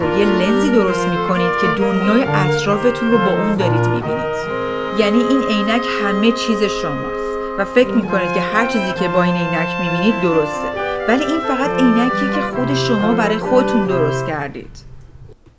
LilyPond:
<<
  \new Staff \with { instrumentName = "oboe" } { \time 4/4 \tempo 4 = 134 ais'2 c''4 d''4 | dis''4 f''4 c''2 | ais'4 dis''2.~ | dis''1~ |
dis''2 gis''4 g''4 | a''1 | g''8 f''8 e''4 d''2 | c''2 b'4 c''4 | }
  \new Staff \with { instrumentName = "clarinet" } { \time 4/4 f'4 g'8 ais'4 a'8 ais'4~ | ais'2. a'4 | f'4 ais'2 gis'4~ | gis'1~ |
gis'4. ais'8 c''2~ | c''2. d''4~ | d''4. c''4. b'4 | g'4 a'4 g'2 | }
  \new Staff \with { instrumentName = "trombone" } { \time 4/4 d'2 f'2 | ais8 c'8 d'8 ais8 g'4 f'8 dis'8 | d'4 dis'4 c'2~ | c'1~ |
c'2 f'4. e'8 | f'1 | g'4. a'16 ais'16 a'4 g'8 f'8 | e'4 f'8 e'8 d'4 e'4 | }
  \new Staff \with { instrumentName = "double bass" } { \time 4/4 ais8 a8 g4 f4 ais8 a8 | g4 d4 dis4 f4 | ais,4 dis4 gis2~ | gis1~ |
gis4. g8 f4 c'4 | f2 f'8 e'8 d'8 c'8 | b4 c'4 f4 g4 | c4 f4 g4 c4 | }
>>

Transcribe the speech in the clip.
و یه لنزی درست می‌کنید که دنیای اطرافتون رو با اون دارید می‌بینید. یعنی این عینک همه چیز شماست و فکر می‌کنید که هر چیزی که با این عینک می‌بینید درسته. ولی این فقط عینکی که خود شما برای خودتون درست کردید.